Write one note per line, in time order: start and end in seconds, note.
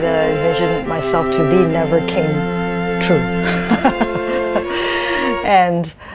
0.00 3.79 C4
0.00 0.84 C4
0.00 0.84 A4
0.00 0.85 F5
0.84 1.69 C3
0.84 1.69 G4
0.84 1.69 E5
1.69 3.80 F3
1.69 3.81 A4
1.69 4.61 F5
3.79 4.65 A3
3.79 5.48 F4
3.79 4.65 C5
4.61 5.48 A#3
4.61 5.48 A#4
4.61 5.46 C#5